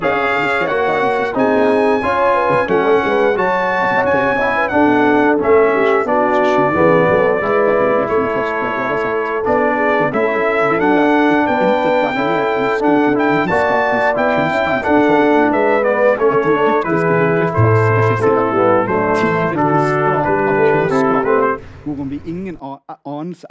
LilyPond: <<
  \new Staff \with { instrumentName = "trumpet" } { \time 4/4 \tempo 4 = 89 f''4 fis''4 gis''2 | fis''4 a''4 gis''4 fis''4 | e''4 d''2. | cis''2 d''4 e''4 |
fis''4 g''2 fis''8 g''8 | a''4 g''4 fis''4 e''8 d''8 | cis''4 b'4 c''4 a'4 | c''4 a'4 b'4 a'8 b'16 c''16 | }
  \new Staff \with { instrumentName = "horn" } { \time 4/4 cis''2 gis'4 cis''8 b'8 | a'8 b'8 cis''4.~ cis''16 b'16 a'4~ | a'8 g'8 fis'4 gis'8 a'8 b'4 | a'2~ a'8 gis'8 a'4~ |
a'4 b'4 a'2 | d''4. e''8 a'4 b'4 | a'4 gis'4 a'4 e'4 | d'8 e'8 fis'4 g'2 | }
  \new Staff \with { instrumentName = "trombone" } { \time 4/4 gis'4 fis'4 dis'4 f'4 | cis'4 fis'4. e'8 d'4 | cis'4 d'4 b4 e'4~ | e'2 d'4 e'4 |
d'2 e'4 d'8 e'8 | fis'4 e'4 d'4. b8 | cis'8 d'8 e'2 c'8 b8 | a4 d'2 e'8 c'8 | }
  \new Staff \with { instrumentName = "tuba" } { \time 4/4 cis'4 ais4 c'4 cis'4 | a8 gis8 fis4 cis'4 d'4 | a4 b4 e8 fis8 gis4 | a2 b4 cis'4 |
d'4 b4 cis'4 d'4 | ais4 b8 cis'8 d'4 gis4 | a4 e4 a,4 a8 g8 | fis8 e8 d4 g8 a8 c'8 a8 | }
>>